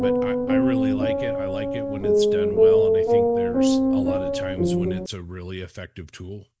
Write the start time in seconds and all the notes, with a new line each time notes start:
0.00 B3
0.47 C4
0.99 C#4
2.02 G#3
2.55 A3
3.06 A#3
3.53 C4
4.05 C#4
4.59 F3
4.84 F#3